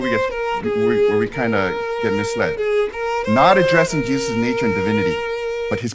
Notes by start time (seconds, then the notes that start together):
0.00 C5
0.30 A#4
0.63 G#4
1.32 A#4
2.57 G#4
2.92 A#4
3.24 C5
3.87 A#4